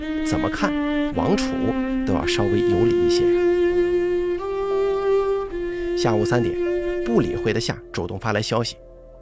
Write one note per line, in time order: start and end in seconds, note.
0.00 0.55 D#4
0.60 1.14 D4
1.14 2.22 C4
2.22 4.38 F4
4.38 5.47 G4
5.50 7.69 F4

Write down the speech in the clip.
怎么看王楚都要稍微有理一些呀。”下午三点，不理会的夏主动发来消息